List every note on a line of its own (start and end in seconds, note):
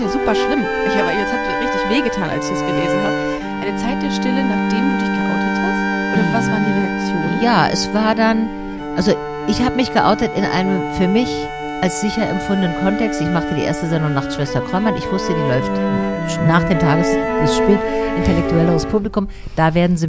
0.00 0.57 B3
0.00 16.70 D4
0.00 0.58 G4
0.00 2.30 G5
0.59 1.16 C4
0.59 1.12 A4
1.12 2.30 D4
1.12 2.25 B4
2.26 3.40 D3
2.26 3.40 C5
2.26 3.39 F#5
3.39 8.77 G3
3.39 8.78 A#4
3.39 8.77 G5
8.78 12.16 D3
8.78 14.44 A4
8.78 15.57 F#5
12.16 13.86 D4
13.87 14.44 C#4
14.46 15.02 B3
14.46 16.73 B4
15.02 15.58 A3
15.58 16.15 G3
15.58 18.98 E5
16.15 16.72 E3
16.70 18.98 A3
16.70 17.26 C#4
16.70 18.42 A4
17.26 17.83 B3
17.85 18.98 C#4
18.42 18.98 G4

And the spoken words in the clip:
ja super schlimm. Ich habe, jetzt hat richtig wehgetan, als ich das gelesen habe. Eine Zeit der Stille, nachdem du dich geoutet hast? Oder was waren die Reaktionen? Ja, es war dann, also ich habe mich geoutet in einem für mich als sicher empfundenen Kontext. Ich machte die erste Sendung Nachtschwester Kräumann. Ich wusste, die läuft nach den Tages, ist spät, intellektuelleres Publikum. Da werden sie